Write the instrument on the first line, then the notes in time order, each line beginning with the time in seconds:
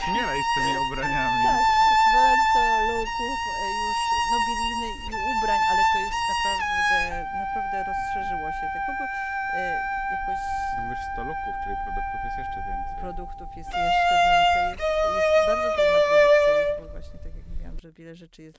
violin
0.00 A#5
1.02 A5
3.05 A#5
5.11 A5
6.11 A#5
6.60 G#5
7.10 G5
13.71 F5
14.79 D#5
15.76 D5